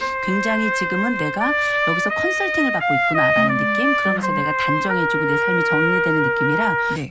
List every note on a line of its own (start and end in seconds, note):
0.00 1.39 C5
1.40 2.09 D5
2.09 2.79 D#5
2.80 3.14 F5
3.14 3.49 D#5
3.49 4.18 D5
4.22 4.88 C5
4.88 6.96 A#4